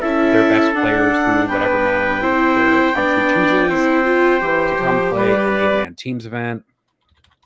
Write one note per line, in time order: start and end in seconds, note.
0.00 0.73 C#4
0.00 0.74 E4
0.00 1.47 A4
0.00 0.73 E5
0.73 1.46 D4
0.73 2.20 D4
0.73 1.47 F#5
1.47 2.20 B3
1.47 2.22 B4
1.47 5.13 G5
2.20 2.93 C4
2.20 2.94 E4
2.20 2.95 C5
2.94 3.67 B3
2.94 3.68 D4
2.94 3.69 D5
3.68 4.41 C4
3.68 4.04 E4
3.68 5.16 C5
4.04 4.40 F4
4.40 4.78 E3
4.40 5.85 G4
4.78 5.14 F3
5.14 5.85 G3
5.14 5.85 B4
5.14 5.85 D5